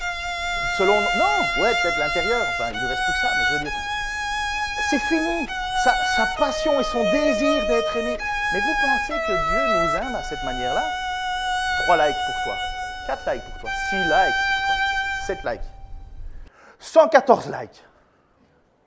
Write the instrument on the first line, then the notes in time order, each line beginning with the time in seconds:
violin
0.00 F5
2.73 F#5
3.65 G#5
5.48 F#5
6.36 D#5
8.19 G#5
9.10 E5
10.01 F#5
13.64 G5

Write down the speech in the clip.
selon. Non, ouais, peut-être l'intérieur. Enfin, il ne lui reste plus que ça, mais je veux dire. C'est fini. Sa, sa passion et son désir d'être aimé. Mais vous pensez que Dieu nous aime à cette manière-là? Trois likes pour toi. Quatre likes pour toi. Six likes pour toi. Sept likes. 114 likes.